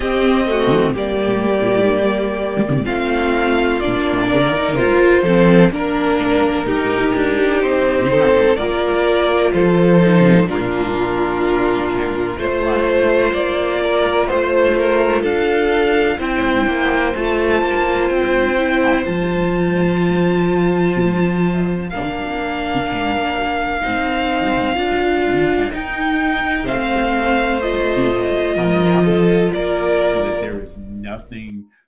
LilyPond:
<<
  \new Staff \with { instrumentName = "violin" } { \time 4/4 \tempo 4 = 63 dis''4 d''2 f''4 | d''4 c''4 ais'2 | c''4 d''4 c''4 ais'4~ | ais'4 c''4 d''4 c''4 |
f''4 g''4 a''4 g''4 | a''2. f''4~ | f''2. g''4 | f''4 dis''2 d''4 | }
  \new Staff \with { instrumentName = "violin" } { \time 4/4 g'8 fis'8 g'2 f'4~ | f'8 ais'4 a'8 ais'4 g'4~ | g'8 a'8 ais'4 a'4 f'4~ | f'4 c''4. ais'8 c''8 ais'8 |
a'4 c''2.~ | c''2. ais'4~ | ais'1 | c''2 ais'8 a'8 ais'4 | }
  \new Staff \with { instrumentName = "viola" } { \time 4/4 c'8 a8 ais2 c'4 | d'8. dis'16 f'8 c'8 d'4 dis'4~ | dis'4 f'4. dis'8 d'4~ | d'4 f'2.~ |
f'4 e'4 f'4. e'8 | f'2. d'4~ | d'4 dis'4 f'4 dis'4 | c'4 f'2. | }
  \new Staff \with { instrumentName = "cello" } { \time 4/4 c'4 g2 a4 | ais4 f'8 f8 ais4 dis'8 d'8 | c'4 ais4 f4 ais,4~ | ais,4 a4 ais4 a4 |
d'4 c'8 ais8 a8 ais8 c'4 | f2. ais4~ | ais4 c'4 d'4 dis'4 | a2 f4 ais4 | }
>>